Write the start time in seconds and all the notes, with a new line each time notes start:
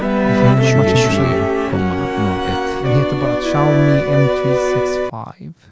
0.00 G3 B3 B4 E5
0.57 A3 C#4 A4
1.15 G4
1.71 A#3 F#4 F#5
2.84 B3 D4 D5
3.42 E4
3.98 F#4 B4